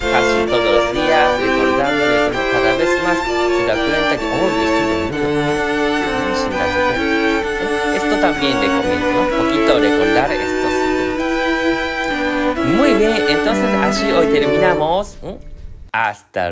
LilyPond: <<
  \new Staff \with { instrumentName = "violin" } { \time 4/4 \tempo 4 = 129 f''4 d''4 g''2 | f''4 g''4 a''2 | g''4 a''2 fis''4~ | fis''2 g''2 |
fis''1 | e''4 fis''8 g''8 a''2 | g''2. e''4 | fis''4 e''2 d''4 | }
  \new Staff \with { instrumentName = "violin" } { \time 4/4 c''4 ais'4 d''4 g'4 | d''4 c''2 d''8 cis''8 | d''4 cis''2 a'4~ | a'2 b'4 a'4~ |
a'2 cis''4 b'4~ | b'8 a'4. b'2~ | b'2.~ b'8 a'8~ | a'4 b'4 a'2 | }
  \new Staff \with { instrumentName = "viola" } { \time 4/4 f'2. e'4 | a'4 g'4 f'8 e'8 f'4 | e'8 d'8 e'2 d'4~ | d'2. e'4 |
d'2 cis'4 d'4 | e'4 d'8 e'8 fis'2 | e'2 d'4 e'4 | d'4. cis'16 b16 cis'4 fis'4 | }
  \new Staff \with { instrumentName = "cello" } { \time 4/4 a4 ais4 b4 c'4 | d'4 e'4 f'4 ais4~ | ais4 a2 d4 | d'4 c'4 b4 cis'4 |
d'2 ais4 b4 | cis'4 d'4 dis'2 | e'2 b4 cis'4 | d'4 g4 a4 d4 | }
>>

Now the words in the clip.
casi todos los días, recordando, recordando, cada vez más se da cuenta que hoy estoy dormido, sin darse cuenta. Esto también recomiendo, ¿no? Poquito recordar estos cuentos. Muy bien, entonces así hoy terminamos. Hasta